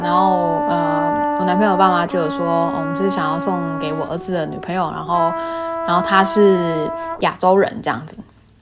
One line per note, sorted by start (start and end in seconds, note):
0.00 2.07 D4
2.07 4.11 C#4
4.11 5.12 F#4
5.12 7.19 E4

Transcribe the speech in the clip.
然后呃，我男朋友爸妈就有说，哦，我们是想要送给我儿子的女朋友，然后然后他是亚洲人这样子。